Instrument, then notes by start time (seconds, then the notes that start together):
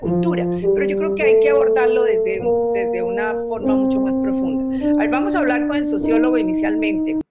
tuba
0.03 F3
0.62 G3
1.19 A3
2.40 A#3
3.63 C4
4.81 D4
6.03 D#4